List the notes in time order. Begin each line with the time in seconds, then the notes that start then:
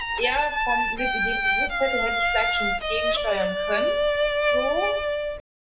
0.00 A#5
0.22 A5
0.98 G5
1.69 F5
2.80 D#5
3.15 D5